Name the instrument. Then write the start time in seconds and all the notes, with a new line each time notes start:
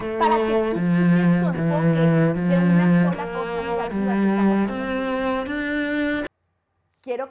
cello
0.00 A3
0.75 F3
1.56 E3
2.34 F3
3.13 A#3
3.91 G3
4.68 C4
5.46 D4